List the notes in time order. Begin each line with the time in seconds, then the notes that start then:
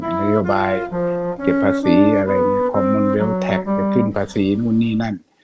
0.00 E4
0.43 F4
0.90 F3
1.37 C#4
1.82 D4
2.25 B3
2.72 C4
3.19 F#3
3.64 G3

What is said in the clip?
นโยบาย เก็บภาษีอะไรเงี้ย คำว่า Wealth Tax จะขึ้นภาษีนู่นนี่นั่น